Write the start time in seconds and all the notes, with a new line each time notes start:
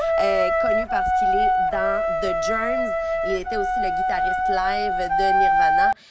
0.00 E5
0.86 F#5
1.70 E5
3.43 F#5
5.09 G5